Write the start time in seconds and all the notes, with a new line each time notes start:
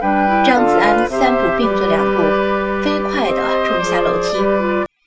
0.00 G3 D4 B4 G5
0.27 E4
0.53 D3 F4 A4 F5
0.83 B4
1.07 C3 G4 C5 E5
1.60 G3 B4 D5
3.23 C4 C5 D#5
3.79 F3 G#4 D5
4.33 G3 G4 B4
4.59 F4